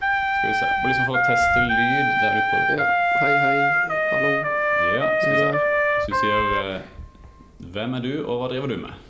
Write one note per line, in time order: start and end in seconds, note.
0.00 1.11 G5
1.13 1.68 F5
1.68 2.78 G5
2.78 3.89 F5
3.89 4.44 D#5
4.44 4.99 D5
5.00 5.52 D#5
5.52 6.08 D5
6.11 6.67 C5